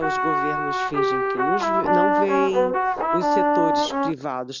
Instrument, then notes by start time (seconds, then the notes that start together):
trombone
0.01 F#4
0.93 G4
1.38 F#4
1.61 E4
1.86 D4
2.27 C#4
2.53 B3
2.73 F#4
3.01 E4
3.20 D4
3.90 C#4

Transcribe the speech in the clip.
os governos fingem que nos, não veem, os setores privados